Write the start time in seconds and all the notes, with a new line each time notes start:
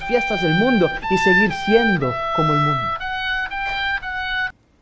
0.00 G5
1.02 A5
1.49 G5
2.00 E5
2.99 F#5
3.50 G5
4.01 F#5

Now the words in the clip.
fiestas del mundo y seguir siendo como el mundo.